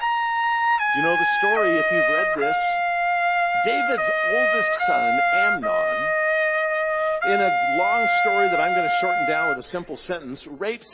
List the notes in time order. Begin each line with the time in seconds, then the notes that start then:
0.00 A#5
0.79 G#5
1.56 D#5
2.40 F5
3.97 D#5
4.79 F5
5.62 D#5
7.20 F5